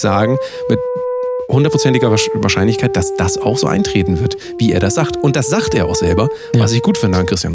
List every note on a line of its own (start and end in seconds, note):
0.00 0.49 C5
0.50 1.48 B4
1.48 2.44 A4
2.44 4.40 G4
4.43 5.41 F4
5.41 6.39 A4
6.39 7.38 A#4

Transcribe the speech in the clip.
sagen, mit hundertprozentiger Wahrsch- Wahrscheinlichkeit, dass das auch so eintreten wird, wie er das sagt. Und das sagt er auch selber, Ja. was ich gut finde an Christian